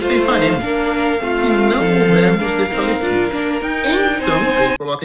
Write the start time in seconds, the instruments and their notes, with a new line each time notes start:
0.00 cello A3, viola F4, violin C5 F5
0.27 viola D#4
0.60 cello A#3, viola D4, violin A#4
1.18 cello A3, viola C4, violin F4
1.79 cello F3, violin A4
2.39 cello A#3, viola D4, violin A#4
2.71 cello C4, viola D#4
3.01 cello D4, viola F4
3.31 cello A#3, viola D4
3.61 cello D#4, viola D#4, violin G5
3.90 cello D4
4.18 cello C4, violin C5 G#5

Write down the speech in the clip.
ceifaremos, se não houvermos desfalecidos. Então, aí ele coloca